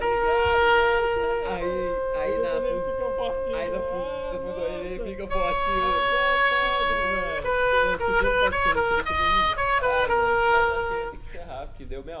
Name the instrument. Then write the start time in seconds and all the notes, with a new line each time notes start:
oboe
0.00 A#4
1.59 C5
5.29 C#5
7.44 B4
7.99 A#4
8.23 B4
8.51 C#5
8.75 A#4
9.05 D#5
9.56 C#5
9.82 B4
10.08 A#4